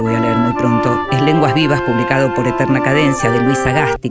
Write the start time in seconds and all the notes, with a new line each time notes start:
0.00 C#4 E4 E5 A5
0.52 D4 F4 D5
1.04 E4 G4 G5
1.33 C5
1.59 F4 A5
2.41 E4
2.66 D4 D5
2.90 C4
3.18 A#3 G4 G5
3.44 C4
3.71 A#3 A#4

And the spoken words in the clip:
voy a leer muy pronto, es Lenguas Vivas, publicado por Eterna Cadencia, de Luis Agasti,